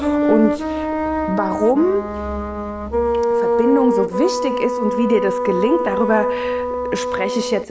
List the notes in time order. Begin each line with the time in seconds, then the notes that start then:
0.00 D4
0.58 D#4
1.74 G#3
2.90 A#3
4.10 B3